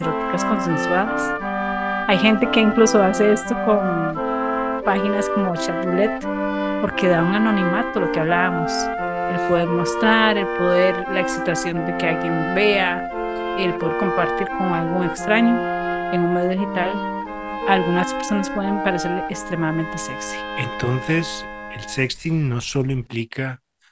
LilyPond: <<
  \new Staff \with { instrumentName = "flute" } { \time 4/4 \tempo 4 = 87 c''4 d''2 e''4~ | e''4 d''4 c''4 d''4 | e''4 d''4 c''2 | f''2 d''4 g''4~ |
g''4 f''2. | g''2 f''2 | ais''4 gis''2 g''4 | gis''1 | }
  \new Staff \with { instrumentName = "oboe" } { \time 4/4 e'4 a'8 f'8 g'4. f'8 | g'4. f'8 e'4 d'4 | g'8 a'8 b'4 g'2 | f'8 g'8 a'4 ais'4 d''4 |
c''8 g'8 a'2 c''4 | d''4 c''8 ais'8 gis'2 | ais'4 c''2 ais'4 | c''1 | }
  \new Staff \with { instrumentName = "clarinet" } { \time 4/4 c'2 b4 c'4~ | c'4 b4 c'4 g'4 | e'8 c'8 d'4 e'4. d'8 | c'4 f'2. |
e'4 c'2 f'4~ | f'4 e'4 f'2 | dis'1~ | dis'1 | }
  \new Staff \with { instrumentName = "bassoon" } { \time 4/4 a8 g8 f8 d8 g4 c8 d8 | e8 f8 g4 a4 b4 | c'4 g4 c4 c'8 ais8 | a4 f4 ais2 |
c'4 f2 a4 | ais4 c'4 f2 | g4 gis8 ais8 c'8 cis'8 dis'4 | gis1 | }
>>